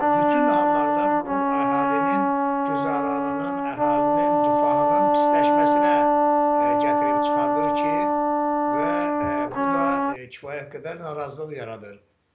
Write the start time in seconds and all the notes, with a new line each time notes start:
0.00 D4
1.25 C#4
3.76 D4
9.55 C#4